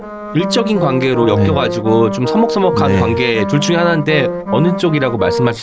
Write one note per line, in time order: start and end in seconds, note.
0.00 0.37 G#3
0.37 0.72 G3
0.72 1.09 F3
1.11 1.48 D#3
1.48 1.83 F3
1.83 2.20 G3
2.21 2.58 D#3
2.60 3.33 A#3
3.33 4.07 G3
4.07 4.44 F3
4.44 4.81 G3
4.82 5.16 G#3
5.16 5.54 A#3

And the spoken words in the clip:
일적인 관계로 네. 엮여가지고 좀 서먹서먹한 네. 관계 둘 중에 하나인데 어느 쪽이라고 말씀하실